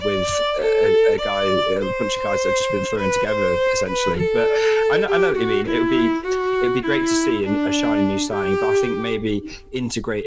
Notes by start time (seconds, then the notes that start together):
0.00 D5
0.62 A4
1.18 D5
1.81 C5
2.97 B4
3.26 C5
3.87 B4
4.19 A4
5.07 G4
5.35 F#4
5.67 E4
6.23 F#4
6.83 E4
7.44 D4
8.30 G4